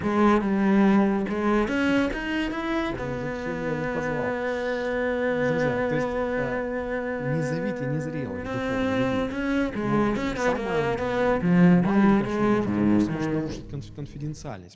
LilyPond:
\new Staff \with { instrumentName = "cello" } { \time 4/4 \tempo 4 = 142 gis4 g2 gis4 | cis'4 dis'4 e'4 b4~ | b1~ | b1~ |
b1 | c'2 cis'4 gis4 | cis'8 b8 ais4 b4 f4 | g4 gis4 gis,4 dis4 | }